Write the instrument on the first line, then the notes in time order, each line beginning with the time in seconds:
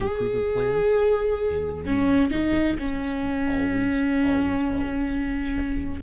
viola
0.00 G#4
1.85 C#4
2.31 D#4
2.78 C#4